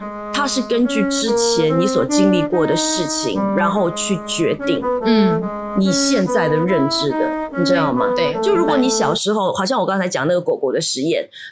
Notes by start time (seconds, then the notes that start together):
0.00 G#3
0.83 C#4
1.25 A#3
1.67 C4
2.08 D4
2.51 D#4
3.34 G3
3.73 G#3
4.58 C#4
4.81 B3
5.00 A3
5.40 G#3
5.83 C#4
6.25 B3
6.66 E4
7.09 D#4
7.51 C#4
7.95 B3
8.32 A3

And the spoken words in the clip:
他是根据之前你所经历过的事情，然后去决定嗯，你现在的认知的，你知道吗？对，就如果你小时候，好像我刚才讲那个狗狗的实验，